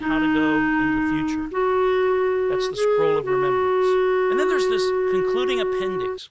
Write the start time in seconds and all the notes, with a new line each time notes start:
0.00 D#4
1.51 F#4
2.74 G#4
3.23 F#4